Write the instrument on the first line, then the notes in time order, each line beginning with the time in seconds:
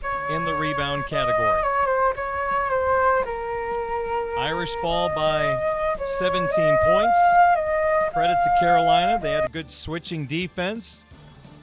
flute
0.02 C#5
1.11 D#5
1.62 C#5
1.86 C5
2.15 C#5
2.70 C5
3.25 A#4
4.88 D#5
5.97 C#5
6.51 D#5
7.02 F5
7.55 D#5
8.12 F5
9.21 D#5